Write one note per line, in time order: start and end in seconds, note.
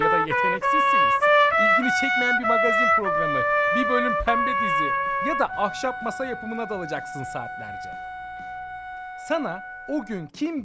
0.00 0.29 A4
0.29 0.60 B4
0.61 1.20 C#5
1.20 1.51 D5
1.51 1.81 E5
1.82 2.42 F#5
2.42 3.03 E5
3.04 4.25 D5
4.25 5.46 C#5
5.46 10.30 F#5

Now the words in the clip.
ya da yeteneksizsiniz. İlgini çekmeyen bir magazin programı, bir bölüm pembe dizi ya da ahşap masa yapımına dalacaksın saatlerce. Sana o gün kim